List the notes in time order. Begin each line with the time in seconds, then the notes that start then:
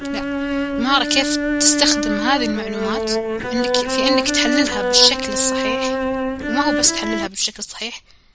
0.00 C#4
0.86 D4
2.54 A3
3.43 B3
3.85 C4
4.25 D4
4.69 B3
5.12 C4
6.41 D4
6.85 E4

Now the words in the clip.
لا. المهارة كيف تستخدم هذه المعلومات؟ انك في إنك تحللها بالشكل الصحيح. وما هو بس تحللها بالشكل الصحيح